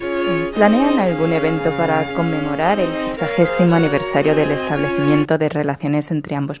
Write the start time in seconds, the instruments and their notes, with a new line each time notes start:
0.00 cello C#4, viola F4, violin G#4 C#5
0.53 cello C4, viola D#4, violin D#5
1.03 viola C#4, cello C#4, violin F5
1.58 cello C#3
2.09 cello C#4
2.61 cello C4, viola D#4, violin D#5
3.16 cello A#3, viola A#4, violin C#5 F5
3.41 viola G#4, violin C5
3.67 viola F#4, violin C#5 F#5
3.96 violin A#5
4.21 cello C4, violin D#5 G#5
4.73 cello C#4, viola F4, violin C#5